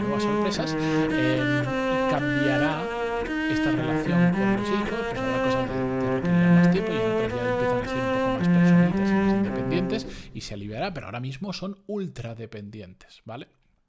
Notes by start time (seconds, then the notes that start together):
0.00 G#3
0.57 D#3
1.10 D#4
1.37 D4
1.64 C4
2.17 D4
2.71 A#3
3.26 D#4
3.78 D#3
4.07 F3
4.33 G3
4.58 G#3
4.89 A#3
5.15 C4
5.67 C3
6.21 F3
6.77 A3
7.29 B3
7.85 C4
8.39 F3
8.91 G3
9.48 C3